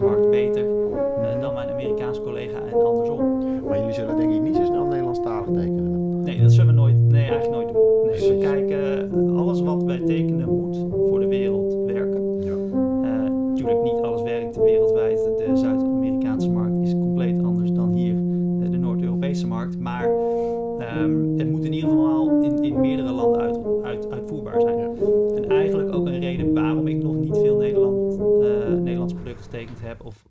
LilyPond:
\new Staff \with { instrumentName = "tuba" } { \time 4/4 \tempo 4 = 66 gis4 cis'4 gis4 ais8 c'8 | cis'8 dis'8 f'4 f4 ais,4 | ais8 a8 g4 f4 e8 f8 | g2 c'4 ais4 |
a4 c'4 f2~ | f2 ais4 dis4 | dis'8 d'8 c'8 ais8 gis4 ais8 gis8 | g8 f8 dis4 gis8 g8 gis8 f8 | }